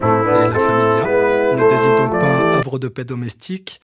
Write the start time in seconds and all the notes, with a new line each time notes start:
0.00 A2 A3 C4 E4
0.24 B3 D4
0.53 A3 C4 E4 A4
1.04 G#3 B3 B4
1.57 A3 C5
2.10 F3 F4 D5
2.36 E3 G4